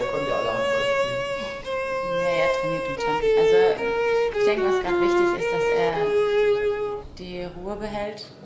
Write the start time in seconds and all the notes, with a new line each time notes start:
0.00 C#5
1.64 C5
2.97 A#4
3.21 A4
3.77 A#4
4.33 G#4
4.57 F#4
4.87 F4
5.38 A#4
5.94 G#4